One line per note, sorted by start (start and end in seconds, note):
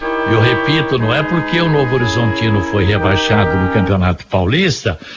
0.00 0.95 D#3
0.00 0.97 E4
0.00 0.97 G4
0.00 0.99 C#5
0.97 1.96 G#3
0.97 1.95 D#4
0.97 2.93 G#4
0.97 1.97 B4
1.98 2.96 C#3
1.98 2.96 E4
1.98 3.91 A#4
2.93 3.91 D#3
2.93 3.44 D#4
2.93 3.91 G4
3.44 3.91 C#4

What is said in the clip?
E eu repito, não é porque o Novo Horizontino foi rebaixado no Campeonato Paulista